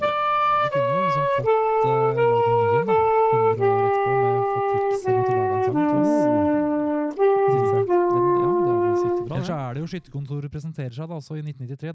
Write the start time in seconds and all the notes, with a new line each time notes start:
0.00 D5
0.70 C#5
1.43 A4
2.13 A#4
2.84 A4
3.56 G4
5.01 F#4
5.71 D4
7.16 G4
7.85 F4